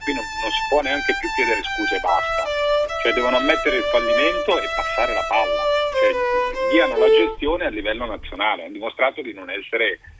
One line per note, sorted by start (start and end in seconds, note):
0.00 0.82 A5
0.83 1.22 G5
1.22 1.63 A5
1.63 2.04 G5
2.07 2.45 E5
2.45 2.86 D5
2.88 3.65 E5
3.65 4.47 D5
4.50 5.32 E5
5.33 5.93 D5
5.93 6.12 C5
6.12 6.52 B4
6.54 6.94 C5
6.94 7.35 A4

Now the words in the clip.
Qui non, non si può neanche più chiedere scuse e basta cioè devono ammettere il fallimento e passare la palla, cioè diano la gestione a livello nazionale, hanno dimostrato di non essere